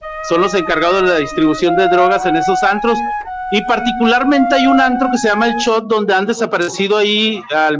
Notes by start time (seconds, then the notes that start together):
0.01 D#5
1.64 F5
2.17 F#5
2.69 G#5
3.24 F#5
4.32 F5
4.86 F#5
5.13 G#5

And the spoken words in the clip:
son los encargados de la distribución de drogas en esos antros. Y particularmente hay un antro que se llama El Shot, donde han desaparecido ahí al